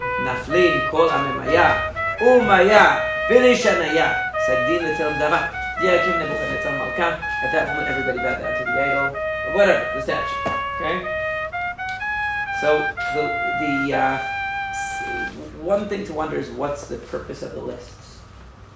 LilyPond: \new Staff \with { instrumentName = "trumpet" } { \time 4/4 \tempo 4 = 125 b'4 dis''4 cis''4 dis''4 | e''8 gis''8 fis''8 e''8 dis''4. e''8 | fis''4 dis''4 gis''4. fis''8 | e''4 dis''2 gis''4 |
fis''4 f''8 dis''8 f''4 dis''4~ | dis''4 cis''2 dis''4 | f''8 fis''8 gis''4 g''4 f''4~ | f''4 g''2. | }